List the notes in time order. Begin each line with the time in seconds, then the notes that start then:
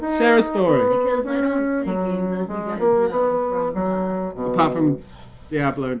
0.00 D#4
0.65 B3
1.23 C#4
1.85 F#3
2.47 G#3
2.78 A#3
3.10 B3
3.74 F#3
4.34 B2